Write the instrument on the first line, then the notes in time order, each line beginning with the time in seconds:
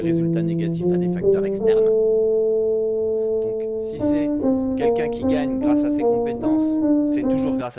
tuba
0.00 E3
0.80 F3
1.22 G3
1.59 A3
3.99 D4
4.42 C4
4.80 A#3
5.21 C4
5.61 D4
6.00 A#3
6.42 D#4
6.81 D4
7.23 C4